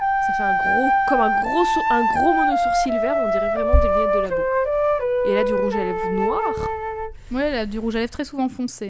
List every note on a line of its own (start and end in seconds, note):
0.00 1.43 G5
1.43 2.15 A5
2.15 2.50 G5
2.50 2.86 F5
2.87 3.55 E5
3.55 4.27 D5
4.29 4.65 C5
4.65 4.99 D5
4.99 5.70 B4
5.70 7.13 A4